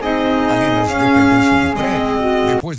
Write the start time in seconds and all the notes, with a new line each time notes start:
0.00 C4 D#4 G#4 D#5
0.86 C#4 F5
1.73 G#3 C4 D#5
2.18 F#4